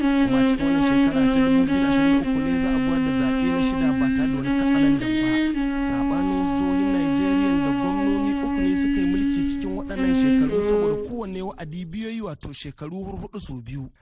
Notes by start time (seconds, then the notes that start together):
0.00 C#4
0.28 C4
0.59 C#4
1.11 C4
1.67 C#4
2.23 C4
4.43 C#4
5.00 D#4
5.54 C#4
9.95 C4
10.49 G#3